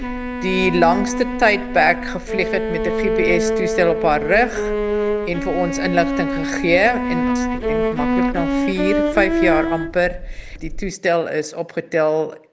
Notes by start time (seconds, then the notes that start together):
0.00 B3
2.27 A3
4.53 G#3
5.33 C#4
6.84 B3
7.62 A3
7.95 B3
8.35 C#4
8.77 D4
9.14 E4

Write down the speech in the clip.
die langste tydperk gevlieg het met 'n GPS toestel op haar rug en vir ons inligting gegee en ek dink maklik na 4, 5 jaar amper die toestel is opgetel